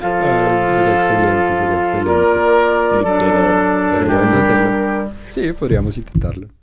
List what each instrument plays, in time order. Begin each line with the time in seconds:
0.00 bassoon F3, clarinet F4, oboe A4, flute F5
2.03 bassoon A#3, oboe A#4, flute D5
3.03 bassoon F#3, clarinet D4, oboe A4
4.07 bassoon G3, oboe G4, flute A#4